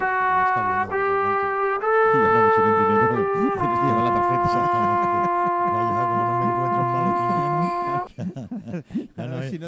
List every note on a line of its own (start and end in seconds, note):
0.00 0.88 F#4
0.90 1.80 G4
1.81 3.13 A4
3.13 3.58 G4
3.58 8.06 F4